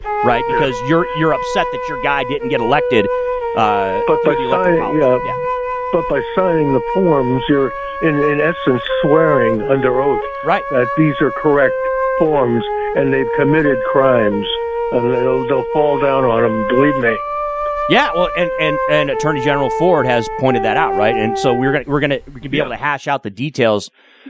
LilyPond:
\new Staff \with { instrumentName = "flute" } { \time 4/4 \tempo 4 = 88 gis'8 ais'8 b'2~ b'8 ais'8 | b'4 ais'2 b'4~ | b'4 ais'2 cis''4~ | cis''4 c''4 gis'4 cis''4~ |
cis''4 c''4 gis'4 ais'4 | c''4 ais'2. | c''4 d''2 c''4 | a'2 g'2 | }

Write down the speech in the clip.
right? Yeah. Because you're you're upset that your guy didn't get elected. Uh, but through by the electoral signing, college. yeah, but by signing the forms, you're in in essence swearing under oath right that these are correct forms and they've committed crimes, and they'll they'll fall down on them. Believe me. Yeah, well, and, and, and Attorney General Ford has pointed that out, right? And so we're gonna we're gonna we can be able to hash out the details